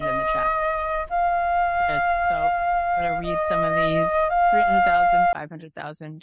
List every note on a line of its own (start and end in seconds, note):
0.00 1.07 D#5
1.09 3.23 F5
3.23 4.29 D#5
4.29 5.33 F5